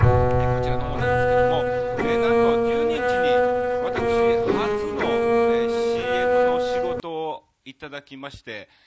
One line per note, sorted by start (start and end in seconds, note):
0.01 0.98 B2
0.98 1.98 B3
2.00 2.96 A#3
2.96 3.96 B3
3.98 4.48 A#3
4.50 5.00 G#3
5.02 6.00 A#3
6.00 7.00 B3